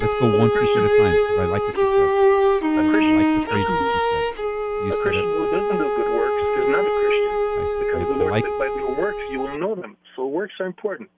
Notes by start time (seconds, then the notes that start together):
0.00 G#4
1.75 G4
2.61 D#4
3.46 A#4
4.36 G#4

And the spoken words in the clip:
Let's go one piece at a time because I like what you said. I, I like the doesn't- that you said. You a Christian who doesn't do good works is not a Christian I, because I- the Lord like. said, "By their works you will know them." So works are important.